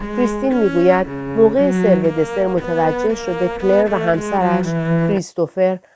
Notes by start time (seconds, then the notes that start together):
0.00 G#3
0.52 C#4
1.05 C#3
1.58 F#3
2.05 A#3
2.60 B3
3.10 A#3
3.60 B3
3.88 A3
4.15 G#3
4.41 F#3
4.63 E3